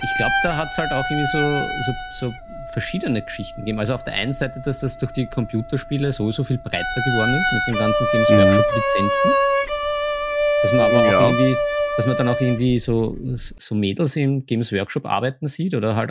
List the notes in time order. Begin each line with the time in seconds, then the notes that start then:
0.00 G5
0.50 F#5
2.39 E5
6.75 F#5
7.73 D5
8.70 C#5
9.67 D5